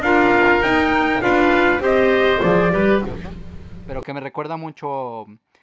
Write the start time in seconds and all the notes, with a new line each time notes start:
0.00 D4 F4 A#4 F5
0.60 D#4 G5
1.20 D4 F4 B4 F5
1.79 C4 G4 C5 D#5
2.41 F3 G#4 D5
2.70 G3 G4 B4